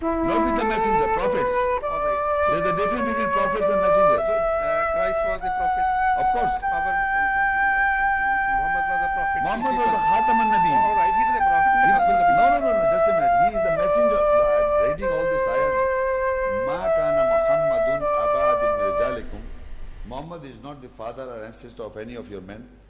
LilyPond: \new Staff \with { instrumentName = "flute" } { \time 4/4 \tempo 4 = 100 e'4 a'4 b'4 d''4~ | d''4 cis''4 d''4 e''4~ | e''4 fis''2 g''4~ | g''1 |
a''2. g''4 | f''4 e''4 f''8 e''8 d''4~ | d''4 c''2. | e''2 d''2 | }